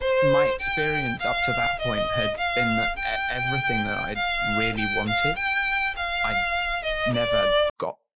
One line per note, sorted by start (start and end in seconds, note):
0.00 0.58 C5
0.58 1.18 G5
1.19 1.78 F5
1.78 2.37 D#5
2.37 2.95 F5
2.95 4.14 G5
4.14 4.74 F5
4.77 5.06 G5
5.07 5.35 F5
5.35 5.94 G5
5.96 6.82 F5
6.82 7.12 D#5
7.14 7.70 D5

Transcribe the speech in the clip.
my experience up to that point had been that everything that I really wanted. I never got